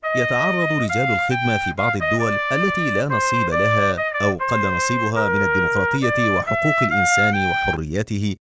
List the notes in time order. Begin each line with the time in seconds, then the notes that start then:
0.02 D#5
0.89 F5
1.30 G5
1.77 F5
2.00 D#5
2.19 D5
3.09 C5
3.51 D5
3.96 D#5
4.13 D5
4.39 C5
5.15 A#4
6.01 D5
6.46 E5
6.90 F5
7.32 G5